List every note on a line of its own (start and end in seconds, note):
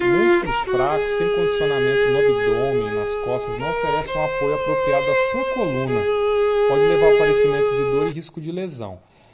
0.00 0.43 F4
0.45 0.66 A#4
0.66 0.89 F#4
0.89 3.59 G#4
3.59 4.04 A#4
4.06 5.86 C5
5.86 8.11 G#4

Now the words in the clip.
Músculos fracos, sem condicionamento no abdômen, nas costas, não oferecem um apoio apropriado à sua coluna. Pode levar ao aparecimento de dor e risco de lesão.